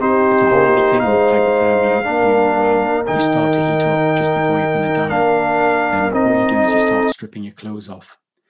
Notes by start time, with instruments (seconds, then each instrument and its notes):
0.00 tuba C4, trombone D#4, horn G4, trumpet C5
0.51 tuba A#3
0.99 tuba G#3, horn C5, trumpet F5
2.03 tuba A#3, trombone D4, horn A#4
3.06 tuba D#3, trombone D#4, trumpet G5
5.08 tuba A#3, trombone D4, trumpet F5
6.11 tuba C4, trombone D#4, trumpet D#5
6.64 horn A4